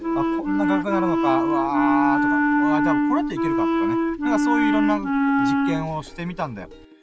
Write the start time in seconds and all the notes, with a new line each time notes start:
0.00 E4
0.42 D4
0.87 E4
1.69 D4
3.33 E4
4.17 D4
5.00 C#4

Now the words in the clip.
あ、こんな画角なるのか、うわーとか、あ、多分これっていけるかとかね。なんかそういういろんな実験をしてみたんだよ。